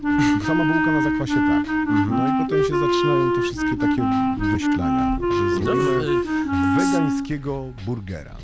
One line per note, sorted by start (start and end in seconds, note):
0.00 0.41 D4
0.41 1.24 D#4
1.25 1.65 D4
1.65 1.85 D#4
1.85 2.05 D4
2.07 2.48 C4
2.49 2.69 G4
2.69 3.53 F4
3.53 3.74 D#4
3.76 3.95 D4
3.95 4.37 C4
4.37 4.57 D#4
4.59 4.77 D4
4.77 5.19 C4
5.19 5.60 F4
5.61 6.03 F#4
6.04 6.24 F4
6.24 6.44 D#4
6.44 7.27 C#4